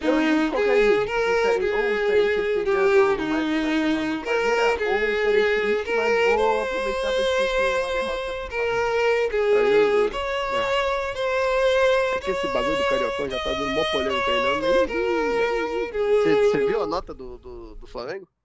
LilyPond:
\new Staff \with { instrumentName = "violin" } { \time 4/4 \tempo 4 = 113 dis'4 gis'4 ais'4 gis'4~ | gis'4 g'4 dis'2 | ais'4 gis'2 ais'4 | c''1 |
ais'4. gis'4. cis''4~ | cis''4 c''2 cis''4~ | cis''4 dis''4. cis''4 c''8 | ais'2 gis'2 | }